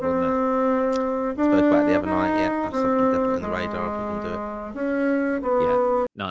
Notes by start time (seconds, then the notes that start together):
0.00 C4
1.36 D4
2.04 D#4
2.71 C4
3.41 G#3
4.74 C#4
5.42 B3